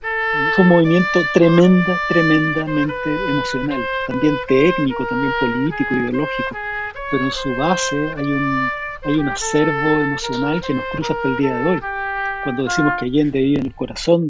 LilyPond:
\new Staff \with { instrumentName = "oboe" } { \time 4/4 \tempo 4 = 147 a'2 d''4. c''8 | d''2~ d''8 c''8 b'4~ | b'4 c''4 b'4 c''4 | ais'2 gis'4 c''4 |
gis'4 cis''4 c''2 | d''2 c''8 g'8 a'4~ | a'4 ais'4 c''4 ais'4 | a'4 g'2 f'4 | }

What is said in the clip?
Eh, fue movimiento tremenda, tremendamente emocional, también técnico, también político, ideológico, pero en su base hay un, hay un acervo emocional que nos cruza hasta el día de hoy. Cuando decimos que Allende vive en el corazón